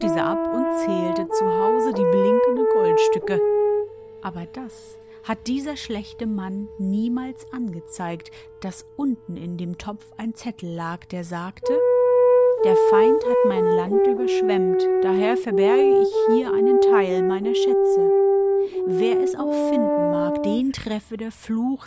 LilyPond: \new Staff \with { instrumentName = "horn" } { \time 4/4 \tempo 4 = 93 e'2 a'4 b'4 | a'4 gis'4 a'2~ | a'1~ | a'1~ |
a'2 b'4. a'8~ | a'8 b'8 a'8 g'8 fis'2 | g'4 a'8 g'4 fis'8 g'4~ | g'4 fis'4 d'2 | }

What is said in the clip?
dieser ab und zählte zu Hause die blinkende Goldstücke. Aber das hat dieser schlechte Mann niemals angezeigt, dass unten in dem Topf ein Zettel lag, der sagte Der Feind hat mein Land überschwemmt, daher verberge ich hier einen Teil meiner Schätze. Wer es auch finden mag, den treffe der Fluch